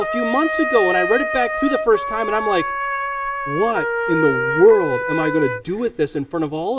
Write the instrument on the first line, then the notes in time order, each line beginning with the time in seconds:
trumpet
0.00 D#5
1.92 C#5
3.74 A#4
4.69 B4